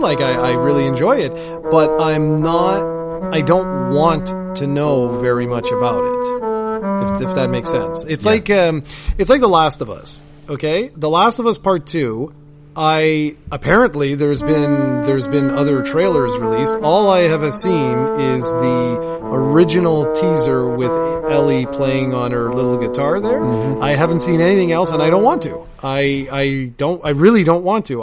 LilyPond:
\new Staff \with { instrumentName = "bassoon" } { \time 4/4 \tempo 4 = 75 e2 dis4 e4 | fis2 b,4 b4 | a8 g8 fis8 e8 d2~ | d1~ |
d2 d'4 cis'4 | b8 a8 gis4 a4 e4 | a,4 dis4 e8 dis8 cis4 | b,4 a,4 b,4 e4 | }